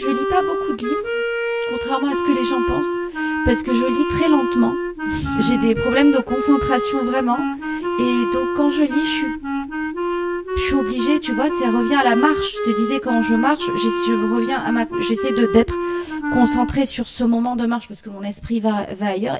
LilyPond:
\new Staff \with { instrumentName = "clarinet" } { \time 4/4 \tempo 4 = 115 g'4. gis'8 ais'2 | f'2 dis'4 f'4~ | f'4. dis'8 cis'4 ais'4 | gis'2 cis'8 dis'8 f'4~ |
f'4 dis'4 cis'8 dis'8 f'4 | fis'4 f'8 dis'8 f'4 g'4 | gis'4 dis'4 f'2 | dis'8 f'8 g'4 f'8. dis'16 d'4 | }